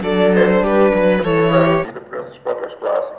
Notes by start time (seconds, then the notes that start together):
0.00 F#3 D4 A4 D5
0.35 C5
0.61 G3 G4 B4
0.94 F#3 B4
1.23 E3 E4 A4 C#5
1.55 G4